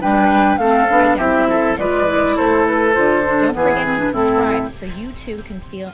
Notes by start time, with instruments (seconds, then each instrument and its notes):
0.00 bassoon G3, clarinet D4, oboe B4, flute G5
0.57 bassoon A3, clarinet C4, oboe A4, flute F5
0.89 bassoon B3, clarinet D4
1.17 bassoon C4, clarinet E4, oboe G4, flute E5
1.49 oboe A4
1.77 bassoon G#3, clarinet F4, oboe B4, flute D5
2.06 clarinet E4
2.35 bassoon A3, oboe A4, flute C5
2.67 flute B4
2.93 bassoon D3, clarinet F4, flute C5
3.25 clarinet D4
3.51 bassoon E3, clarinet B3, oboe G#4, flute B4
3.83 clarinet C4
3.97 clarinet D4
4.11 bassoon A2, clarinet C4, oboe E4, flute A4